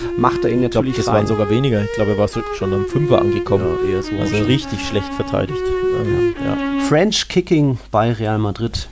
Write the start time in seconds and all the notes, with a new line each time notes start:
0.00 F4
0.86 F#4
1.16 G#4
1.72 A#4
2.32 G#4
2.60 F#4
2.90 F4
3.46 F#4
4.03 D#4
4.60 C#4
5.48 F#4
6.05 F4
6.36 C#4